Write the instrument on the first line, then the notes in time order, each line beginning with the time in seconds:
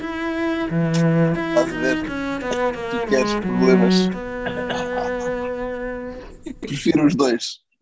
cello
0.00 E4
0.70 E3
1.34 E4
1.70 D#4
2.07 C#4
2.41 B3
2.74 A#3
3.07 G#3
3.43 F#3
4.13 B3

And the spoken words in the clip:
Estás a ver? Tu queres problemas. Prefiro os dois.